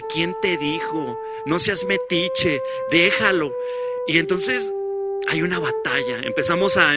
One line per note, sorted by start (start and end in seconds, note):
0.00 1.71 A4
1.74 2.07 B4
2.07 3.44 C5
3.44 4.13 B4
4.14 5.52 G4
5.52 5.86 A4
5.86 6.20 B4
6.21 6.90 C5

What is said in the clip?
¿quién te dijo? No seas metiche, déjalo. Y entonces hay una batalla. Empezamos a